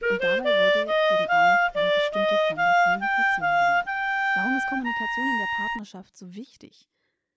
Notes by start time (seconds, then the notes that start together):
0.01 A#4
0.20 C5
0.43 D5
0.86 D#5
1.27 F5
1.74 D5
2.12 D#5
2.56 F5
2.99 G5
3.40 F5
3.85 G5
4.83 A#5